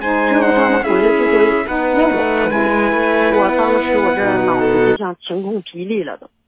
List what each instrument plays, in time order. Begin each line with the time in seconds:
0.00 cello G#3, saxophone D#4, violin C5, trumpet G#5
0.41 trumpet F#5
0.81 cello C#4, saxophone E4, violin G#4, trumpet E5
1.65 cello B3, saxophone D#4, violin B4, trumpet F#5
2.11 cello A3
2.48 cello G#3, saxophone E4, trumpet G#5
2.92 cello A3
3.33 cello B3, trumpet F#5
4.19 cello B2, saxophone D#4
4.58 violin A4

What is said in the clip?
之后他们回来就说赖我偷的，我当时我这脑袋就像晴空霹雳了都，